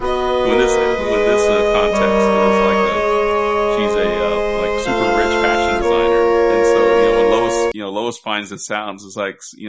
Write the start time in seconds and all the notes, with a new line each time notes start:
0.00 B3 F#4 B4 D#5
0.49 A#3
0.97 G#3 G#4
1.90 G3 A#4 C#5
2.91 G#3 G#4
3.84 C5
4.84 A3 F4 F5
5.80 A#3 A#4 C#5